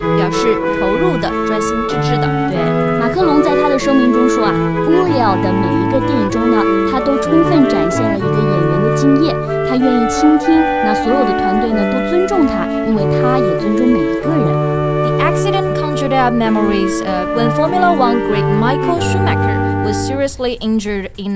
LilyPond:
<<
  \new Staff \with { instrumentName = "flute" } { \time 4/4 \tempo 4 = 95 b'2 cis''4 fis''4 | e''4 d''4 cis''4 b'4 | a'4. b'8 cis''4 d''4 | e''4 d''2 e''8 fis''8~ |
fis''8 g''4 fis''4 e''4.~ | e''8 d''4 cis''4 d''4.~ | d''2 cis''4 d''4 | ais'4 a'4 g'2 | }
  \new Staff \with { instrumentName = "clarinet" } { \time 4/4 gis'8 a'8 b'4 a'2 | gis'4 a'8 b'8 cis''8 a'4 gis'8 | e'2 a'4. g'16 fis'16 | g'8 e'8 fis'2 g'8 a'8~ |
a'8 b'4 fis'4 b'4 a'8~ | a'1~ | a'1~ | a'8 g'4 fis'8 d'2 | }
  \new Staff \with { instrumentName = "viola" } { \time 4/4 e'2. d'8 cis'8 | b4 fis'4 e'4.~ e'16 d'16 | cis'4. d'8 e'4 a8 d'8~ | d'8 cis'8 a2~ a8 d'8~ |
d'2.~ d'8 cis'8~ | cis'8 fis'4 e'4 fis'4.~ | fis'2 e'4 d'4~ | d'4.~ d'16 c'16 ais2 | }
  \new Staff \with { instrumentName = "double bass" } { \time 4/4 e8 fis8 gis8 e8 a4 d4 | e4 fis8 gis8 a4 e4 | a,2 a8 g8 fis8 e16 d16 | a8 a,8 d2~ d8 d'8 |
cis'8 b4 a4 g4 a8~ | a8 d4 a4 d4.~ | d2 a4 fis8 d8 | g4 d4 g,2 | }
>>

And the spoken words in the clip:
表示投入的、专心致志的。对，马克龙在他的声明中说啊。乌里奥的每一个电影中呢，他都充分展现了一个演员的敬业。他愿意倾听，那所有的团队呢都尊重他，因为他也尊重每一个人。The accident conjured up memories of when Formula One great Michael Schumacher was seriously injured in